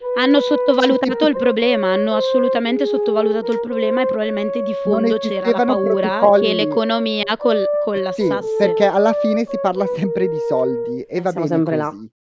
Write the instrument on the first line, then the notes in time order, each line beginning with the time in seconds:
horn
0.00 B4
1.06 A#4
1.32 C5
1.58 C#5
2.09 C5
2.64 G#4
3.41 A#4
3.68 C5
4.19 C#5
7.39 D5
7.91 C#5
8.19 B4
8.40 A4
8.93 D5
9.46 C#5
9.74 B4
10.00 A#4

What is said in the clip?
Hanno sottovalutato il problema, hanno assolutamente sottovalutato il problema e probabilmente di Non fondo c'era la esistevano paura che protocolli. l'economia col Sì, collassasse. perché alla fine si parla sempre di soldi e Eh, va siamo bene sempre là. così.